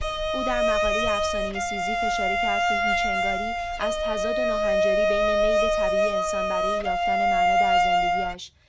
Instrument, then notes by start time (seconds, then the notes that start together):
violin
0.01 D#5
1.54 F5
3.79 D#5
6.84 F5